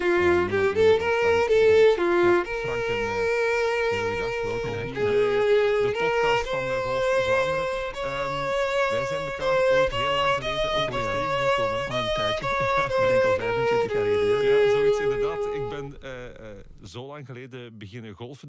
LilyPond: \new Staff \with { instrumentName = "violin" } { \time 4/4 \tempo 4 = 121 f'4 g'8 a'8 ais'4 a'4 | f'4 ais'2.~ | ais'2 gis'2 | ais'4 c''2. |
cis''2. c''4 | cis''4 dis''4 cis''2 | dis''4 cis''4 c''4 ais'4 | gis'1 | }